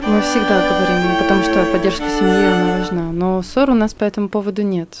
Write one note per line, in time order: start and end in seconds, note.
0.00 1.01 B3
0.00 0.98 D4
0.00 1.00 D5
0.00 1.98 G5
1.00 1.99 A3
1.00 1.97 E4
1.00 1.99 C#5
1.97 2.95 D4
1.97 2.97 D4
1.97 2.98 A4
1.97 2.97 F#5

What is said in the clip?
Мы всегда говорим, потому что поддержка семьи, она важна. Но ссор у нас по этому поводу нет.